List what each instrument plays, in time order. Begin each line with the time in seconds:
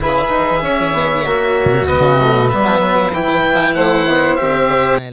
0.00 bassoon E4, cello G#4, saxophone B4, oboe E5
0.29 bassoon D#4
0.62 bassoon C#4, saxophone C#5
0.93 bassoon B3
1.25 bassoon A#3, cello F#4
1.86 bassoon B3, saxophone B4, oboe D#5
2.20 bassoon A3
2.48 bassoon G3, cello B3, oboe E5
2.79 bassoon F#3
3.11 bassoon E3, cello E4, oboe G5
3.74 bassoon A3, saxophone C5, oboe F#5
4.07 bassoon B3
4.35 bassoon C4, cello G4, oboe E5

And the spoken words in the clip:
מערכות מולטימדיה. בריכה. בריכה כן, בריכה לא, אה, כל הדברים האלה.